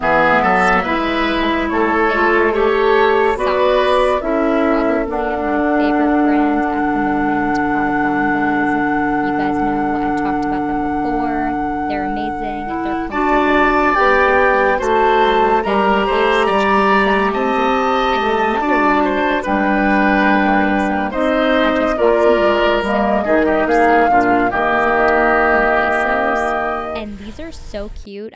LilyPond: <<
  \new Staff \with { instrumentName = "flute" } { \time 4/4 \tempo 4 = 71 e''2 cis''4 a'4 | d''4 e''4 fis''2~ | fis''1~ | fis''2.~ fis''8 a''8~ |
a''8 g''4 a''4 ais''4.~ | ais''8 a''2~ a''8 g''4~ | g''4 dis''4 d''4 dis''4 | f''4 dis''2. | }
  \new Staff \with { instrumentName = "oboe" } { \time 4/4 gis'8 a'8 b'4 a'4 cis''4 | b'4 a'2.~ | a'1~ | a'2.~ a'8 d''8~ |
d''4. c''4 ais'8 c''8 d''8~ | d''8 dis''4. d''8 c''8 b'4~ | b'4 c''4 ais'4. gis'16 g'16 | gis'8 f'8 g'2. | }
  \new Staff \with { instrumentName = "clarinet" } { \time 4/4 b4 e'4. f'8 g'4 | fis'4 e'4 d'2~ | d'1~ | d'2. e'8 fis'8~ |
fis'8 g'4 fis'4 g'4.~ | g'2 fis'4 d'4~ | d'4 dis'4 f'4 ais8 dis'8~ | dis'8 d'8 ais2. | }
  \new Staff \with { instrumentName = "bassoon" } { \time 4/4 e8 fis8 gis4 a2 | b4 cis'4 d'2 | d1~ | d2.~ d8 d'8~ |
d'8 b4 a4 g8 a8 g8~ | g8 c'4 a8 d'4 g4~ | g4 c'4 ais8 gis8 g8 dis8 | ais8 ais,8 dis2. | }
>>